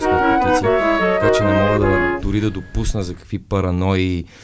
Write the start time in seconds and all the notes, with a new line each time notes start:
0.00 D#4 F#4 A#4 F#5
0.19 C#4 E4
0.38 B3 D#4 B4
0.61 A#3 F#4 C#5 E5
0.78 G#3 E4
0.99 F#3 A4 D#5
1.20 D#3 F#4 C5
1.33 G#3 D#4 A#4
1.40 C5
1.62 G#4
1.71 F#4
1.78 C#3 F4 G#4 C#5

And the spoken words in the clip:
с наркотици, така че не мога да дори да допусна за какви паранои,